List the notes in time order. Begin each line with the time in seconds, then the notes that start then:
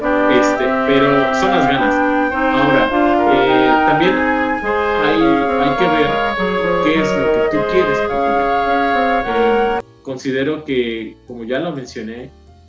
0.00 B3 D4 G4 D5
0.55 C4 E5
1.45 F5
1.73 B3 D4 G5
2.30 C4 D#4 C5
2.89 D4 F4 F5
3.18 A#4
3.45 D#4 G5
4.00 C4 G#4 G#5
4.61 G#3 G#4 C5
5.18 C#4 C#5 F5
5.47 C4
5.75 A#3 A#4
6.06 G#3
6.36 F#3 G#4 C#5
6.61 F3
6.93 F#3 A#4 D#5
7.22 D#3
7.50 G#3 G#4 C5
8.08 C#3 C#5 F5
8.65 C#4
8.93 C4
9.22 A#3 A#4 F#5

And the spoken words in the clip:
Este, pero son las ganas. Ahora, eh, también hay, hay que ver qué es lo que tú quieres proponer. Em, considero que, como ya lo mencioné,